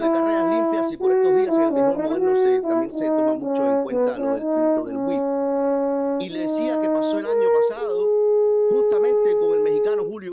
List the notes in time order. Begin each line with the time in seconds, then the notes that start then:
0.00 E4
1.00 F#4
1.47 E4
1.70 C#4
1.96 D#4
2.08 E4
2.14 F#4
2.63 E4
2.92 D#4
3.39 C#4
3.89 B3
4.15 C#4
4.36 D#4
4.84 C#4
6.30 D#4
7.24 A#4
7.77 G#4